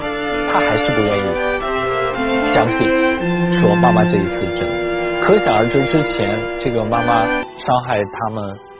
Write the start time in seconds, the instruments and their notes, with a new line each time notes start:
0.00 cello D4, viola A4, violin D5 F5
1.07 cello B3, viola G4
1.34 violin G5
1.60 cello C4, violin C5 E5
1.87 cello A#3
2.13 cello A3, viola C4, violin F5
2.40 viola D4
2.66 cello C4, viola E4, violin G5
3.19 cello F3, viola F4, violin A5
4.23 cello A#3, violin D5 F5
6.91 cello B3, viola D4, violin G5